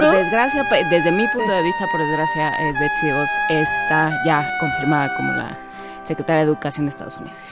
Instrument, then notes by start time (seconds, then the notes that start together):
trumpet
0.00 G#5
1.38 A#5
2.74 G#5
4.09 F#5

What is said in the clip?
por desgracia, desde mi punto Sí. de vista, por desgracia, eh, Betsy DeVos está ya confirmada como la secretaria de Educación de Estados Unidos.